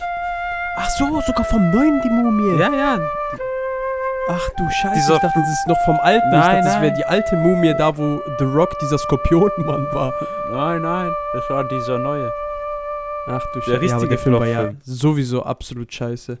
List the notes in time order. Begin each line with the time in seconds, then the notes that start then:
0.00 F5
1.13 E5
2.23 D5
3.38 C5
4.53 G5
5.66 F5
6.79 E5
7.97 D5